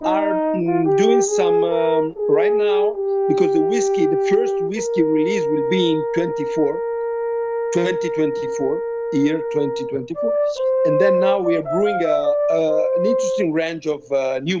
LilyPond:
\new Staff \with { instrumentName = "horn" } { \time 4/4 \tempo 4 = 142 dis'4. f'8 g'4 gis'4 | ais'4 gis'2 g'4~ | g'2.~ g'16 ais'8.~ | ais'1~ |
ais'1~ | ais'1 | d''4 c''2 d''8 e''8 | f''8 e''8 d''4 c''2 | }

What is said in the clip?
are mm, doing some um, right now because the whiskey, the first whiskey release will be in 24, 2024, year 2024. And then now we are brewing a, a, an interesting range of uh, new